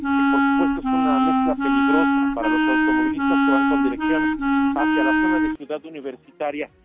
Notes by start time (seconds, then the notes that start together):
0.00 C#4
0.82 C4
1.56 C#4
2.39 D#4
3.15 C#4
3.97 D#4
4.36 C#4
4.74 D#4